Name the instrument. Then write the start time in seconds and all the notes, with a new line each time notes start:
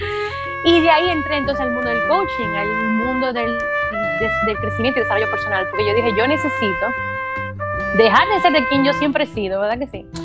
trumpet
0.00 G#4
0.29 C#5
1.52 D5
2.12 C5
3.35 D5
3.92 E5
4.53 D5
5.73 C5
7.59 D5
8.16 C5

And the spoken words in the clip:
y de ahí entré entonces al mundo del coaching, al mundo del, del crecimiento y desarrollo personal, porque yo dije, yo necesito dejar de ser de quien yo siempre he sido, ¿verdad que sí?